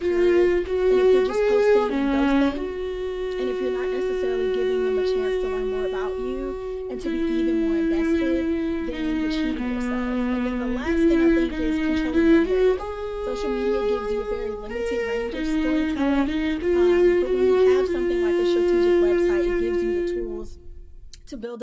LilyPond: \new Staff \with { instrumentName = "viola" } { \time 4/4 \tempo 4 = 94 f'4 fis'4 gis'4 cis'4 | fis'1~ | fis'2. e'4~ | e'2 dis'4 b4~ |
b4 e'4 dis'4 e'8 fis'8 | gis'2. ais'4 | dis'4 cis'8 dis'8 f'4 fis'4 | f'1 | }